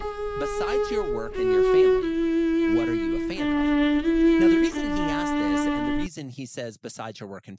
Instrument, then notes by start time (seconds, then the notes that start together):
viola
0.00 G#4
1.35 F#4
2.02 E4
3.37 D4
4.03 E4
4.73 D4